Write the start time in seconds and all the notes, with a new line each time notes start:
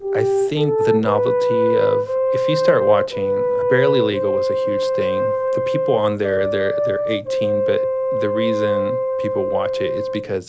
0.00 G4
0.55 A4
1.03 B4
2.05 C5
3.10 B4
4.12 C5
6.22 D5
7.25 C5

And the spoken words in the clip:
I think the novelty of if you start watching, barely legal was a huge thing. The people on there, they're they're 18, but the reason people watch it is because